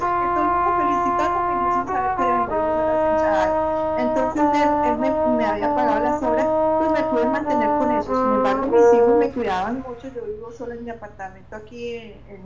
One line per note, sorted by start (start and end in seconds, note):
0.00 1.86 F4
1.88 2.17 F#4
2.17 2.48 F4
2.49 4.35 D#4
4.36 4.97 D4
4.97 5.59 D#4
5.59 6.21 D4
6.21 7.43 D#4
7.43 8.05 D4
8.05 8.67 C4
8.68 9.30 A#3